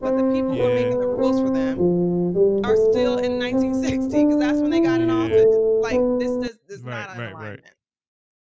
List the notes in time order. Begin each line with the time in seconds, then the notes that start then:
0.02 C4
0.58 B3
1.17 C4
1.78 F3
2.34 G3
2.66 A3
2.93 B3
3.51 C4
4.12 D4
4.70 E4
5.29 A3
5.90 B3